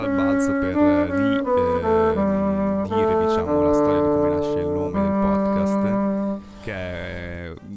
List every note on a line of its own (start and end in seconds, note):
0.00 0.73 C#4
0.73 1.07 D4
1.07 1.43 C#4
1.43 1.80 B3
1.82 2.14 A3
2.14 2.87 G3
2.89 3.44 A3
3.44 4.91 D3
4.93 6.39 G3